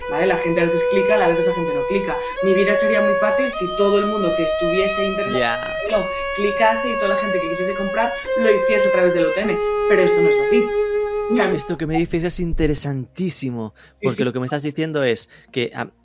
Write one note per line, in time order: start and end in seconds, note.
0.00 2.35 B4
2.35 3.53 C#5
3.53 5.88 D#5
5.89 8.25 C#5
8.26 9.40 C5
9.40 11.75 G#4